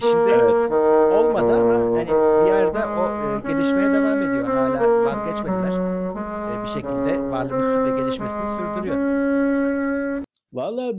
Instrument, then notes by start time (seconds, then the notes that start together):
bassoon
0.01 A#3
0.69 D#3
1.35 A#2
2.06 D#3
2.72 G#3
3.43 C#4
4.45 C4
4.78 A#3
5.10 G#3
5.45 F#3
6.14 G#3
6.81 C#3
7.48 C4
8.18 G#3
8.85 C#4